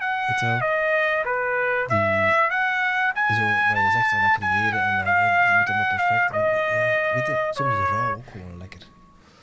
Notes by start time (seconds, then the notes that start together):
0.00 F#5
0.61 D#5
1.25 B4
1.89 E5
2.50 F#5
3.14 G#5
3.75 A5
4.41 G#5
4.72 F#5
5.05 F5
5.66 F#5
5.98 F5
6.32 D#5
7.56 C#5